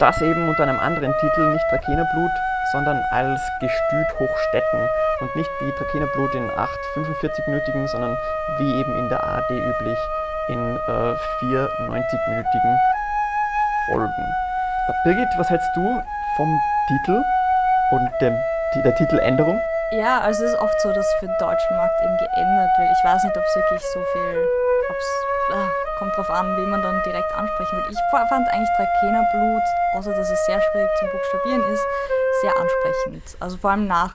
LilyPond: \new Staff \with { instrumentName = "flute" } { \time 4/4 \tempo 4 = 58 e''4 dis''8 e''16 fis''4.~ fis''16 e''8 | dis''4 cis''2 dis''4~ | dis''2.~ dis''8 e''8 | fis''8 gis''4 fis''2 gis''8~ |
gis''8 fis''4 e''2 dis''8~ | dis''8 e''4 fis''4 dis''8 cis''8 b'8 | cis''4 dis''2 f''4~ | f''4 dis''4 cis''4 c''4 | }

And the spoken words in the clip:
das eben unter einem anderen Titel, nicht Trakenerblut, sondern als Gestüt Hochstetten. Und nicht wie Trakenerblut in acht 45-minütigen, sondern wie eben in der ARD üblich in äh, vier 90-minütigen Folgen. Birgit, was hältst du vom Titel und dem, der Titeländerung? Ja, also es ist oft so, dass für den deutschen Markt eben geändert wird. Ich weiß nicht, ob es wirklich so viel, ob es, äh, kommt drauf an, wie man dann direkt ansprechen will. Ich fand eigentlich Trakenerblut, außer dass es sehr schwierig zum Buchstabieren ist, sehr ansprechend. Also vor allem nach